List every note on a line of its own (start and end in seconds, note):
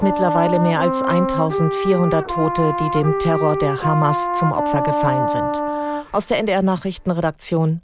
0.00 0.75 D4
0.75 1.49 C4
1.49 2.25 G4
2.27 3.02 F4
3.02 3.78 G4
3.81 4.54 F4
4.54 6.06 D4